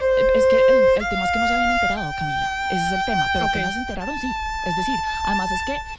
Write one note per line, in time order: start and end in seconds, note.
0.00 1.00 C5
1.00 1.96 F5
1.96 3.96 G5
4.00 5.96 A5